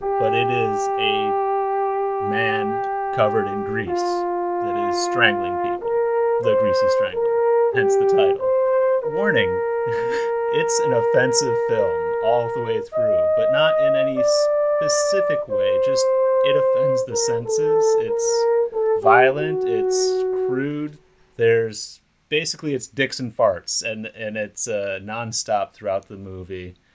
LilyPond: \new Staff \with { instrumentName = "horn" } { \time 4/4 \tempo 4 = 93 g'1~ | g'2 f'2~ | f'4 ais'4 c''4 ais'4 | g'4 c''4 ais'2~ |
ais'1 | dis''2 d''2 | c''2~ c''8 ais'8 a'4 | ais'4 a'8 g'8 fis'2 | }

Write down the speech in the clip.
but it is a man covered in grease that is strangling people. The greasy strangler, hence the title. Warning it's an offensive film all the way through, but not in any specific way, just it offends the senses. It's violent, it's crude. There's basically it's dicks and farts and and it's uh, nonstop throughout the movie.